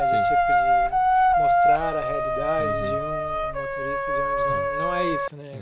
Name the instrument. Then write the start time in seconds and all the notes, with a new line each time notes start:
flute
0.00 F5
0.90 F#5
1.33 F5
1.79 D#5
3.53 C#5